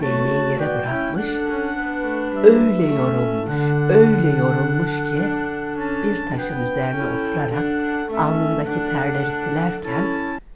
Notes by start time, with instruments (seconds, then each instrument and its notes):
0.00 double bass A3, clarinet F#4 A5, horn C#5
0.57 double bass B3, horn D5, clarinet G5
0.85 double bass C#4, clarinet E4, horn E5
1.15 clarinet D4 F#5, double bass D4, horn A4
1.49 double bass C#4
1.75 double bass B3, horn B4
2.03 double bass A3
2.30 double bass G3, clarinet E5
2.88 double bass A3, clarinet C#4, horn A4
3.46 double bass D3, clarinet D4 F#5
5.18 double bass D4
5.75 double bass C#4, clarinet A5
6.36 double bass B3, horn B4, clarinet G5
6.91 double bass C#4, clarinet E4, horn A4
7.49 clarinet D4 F#5, double bass D4
8.07 double bass A3, clarinet C#4 E5
8.64 clarinet D4 F#5, double bass D4
9.82 double bass C#4, clarinet E4 A5